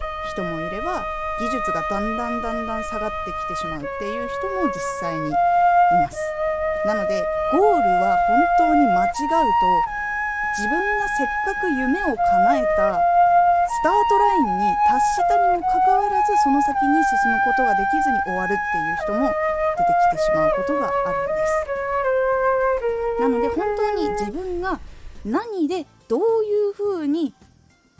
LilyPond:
\new Staff \with { instrumentName = "flute" } { \time 4/4 \tempo 4 = 79 dis''1~ | dis''4 cis''2 f''4 | dis''2 f''2 | ais''4 gis''2. |
f''8 dis''8 f''4 ais''4 gis''4 | f''8 fis''8 gis''4 g''2 | gis''4 dis''4 f''8 dis''8 cis''4 | dis''8 cis''8 c''4 ais'4 gis'4 | }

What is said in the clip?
人もいれば技術がだんだんだんだん下がってきてしまうっていう人も実際にいます。なのでゴールは本当に間違うと自分がせっかく夢を叶えたスタートラインに達したにもかかわらずその先に進むことができずに終わるっていう人も出てきてしまうことがあるんです。なので本当に自分が何でどういうふうに